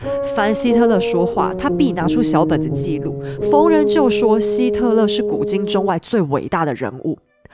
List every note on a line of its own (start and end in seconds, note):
0.03 0.68 C#4
0.68 1.35 A#3
1.37 1.67 F#3
1.67 2.00 F3
2.01 2.68 D#3
2.69 3.36 C#3
3.39 5.90 G#3